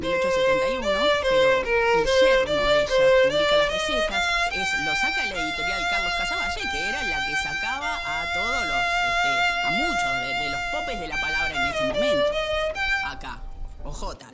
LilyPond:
\new Staff \with { instrumentName = "violin" } { \time 4/4 \tempo 4 = 146 c''2 d''4 c''4 | ais'4 c''4 d''4 c''4 | d''4 dis''4 f''4 g''4~ | g''4 f''2. |
g''2. f''4~ | f''1~ | f''2. g''4 | f''8 dis''8 d''4 dis''4 g''4 | }